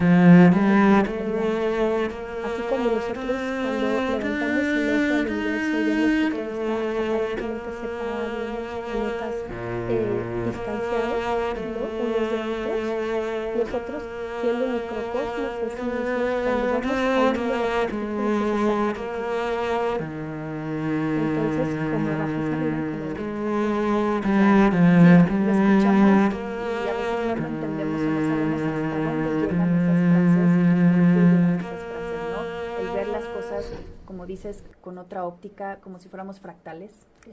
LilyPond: \new Staff \with { instrumentName = "cello" } { \time 4/4 \tempo 4 = 57 f8 g8 a4 ais4 c'4 | d'4 dis'4 a4 ais4~ | ais4 ais,4 ais4 a4~ | a4 ais2 b4 |
c'8 ais8 gis4 ais4 dis4~ | dis2 gis4 g8 f8 | g4 ais4 dis2 | f2 ais2 | }